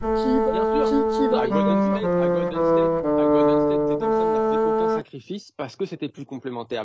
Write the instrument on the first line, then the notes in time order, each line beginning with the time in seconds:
bassoon
0.01 A3
1.49 G3
2.01 F3
2.52 E3
3.02 D3
4.00 A3